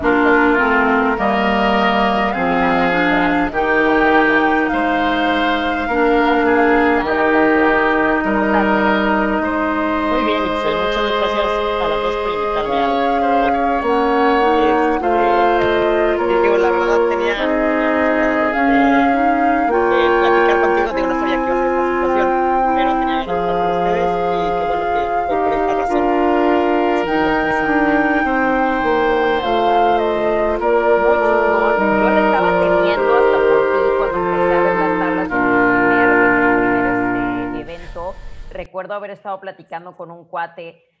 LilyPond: <<
  \new Staff \with { instrumentName = "flute" } { \time 4/4 \tempo 4 = 51 ais'4 dis''4 f''4 g''4 | f''2 dis''2~ | dis''2~ dis''8. f''4 fis''16~ | fis''8. f''8 dis''8 cis''4 dis''4 f''16~ |
f''8. g''4 gis''4 g''4 f''16~ | f''2. g''4~ | g''4 f''8 dis''8 d''4 dis''8 d''8 | c''2 ais'2 | }
  \new Staff \with { instrumentName = "oboe" } { \time 4/4 f'4 ais'4 gis'4 g'4 | c''4 ais'8 gis'8 g'4 ais'4 | c''2~ c''8. cis''8 c''16 cis''8~ | cis''8. c''4 ais'4 gis'4~ gis'16~ |
gis'8. cis''4 c''2~ c''16~ | c''2 ais'2 | c''2 ais'2~ | ais'4 a'4 f'2 | }
  \new Staff \with { instrumentName = "clarinet" } { \time 4/4 d'8 c'8 ais4 c'8 d'8 dis'4~ | dis'4 d'4 dis'2~ | dis'4 gis'2~ gis'8. cis'16~ | cis'16 dis'8 f'2 dis'4 cis'16~ |
cis'16 dis'8 f'4 e'8 f'4 e'8 gis'16~ | gis'4. g'8 f'4 dis'4~ | dis'4 f'2 dis'8 f'8 | g'4 f'8 dis'8 d'2 | }
  \new Staff \with { instrumentName = "bassoon" } { \time 4/4 ais8 a8 g4 f4 dis4 | gis4 ais4 dis4 g4 | gis2~ gis8. cis'4 ais16~ | ais8. a4 ais4 c'4 cis'16~ |
cis'8. ais4 c'2 f16~ | f4 f'8 dis'8 d'4 dis'8 d'8 | c'8 ais8 a4 ais8 a8 g8 f8 | dis4 f4 ais,2 | }
>>